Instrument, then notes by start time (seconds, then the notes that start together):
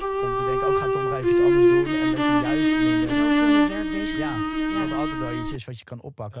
viola
0.00 G4
1.23 F4
1.85 D#4
2.16 D4
2.43 D#4
3.09 D4
3.69 D#4